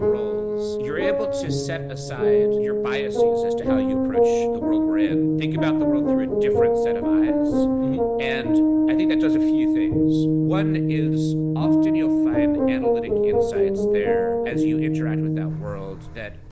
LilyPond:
\new Staff \with { instrumentName = "tuba" } { \time 4/4 \tempo 4 = 124 gis2 cis'4 cis4~ | cis8 gis2 ais4 c'8~ | c'8 ais4 dis'4 dis4 dis'8 | d'8 c'8 gis8 ais4 dis'8 d'8 c'8~ |
c'8 ais4 dis'2~ dis'8~ | dis'8 dis2.~ dis8 | dis'4. d'8 c'8 ais8 gis8 ais8 | g8 gis8 ais4 dis2 | }